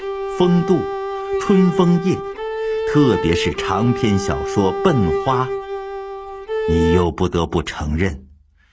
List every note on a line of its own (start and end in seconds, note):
0.00 2.35 G4
2.36 3.53 A4
3.53 6.47 G4
6.47 7.05 A4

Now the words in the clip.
风度，春风夜。特别是长篇小说《笨花》，你又不得不承认，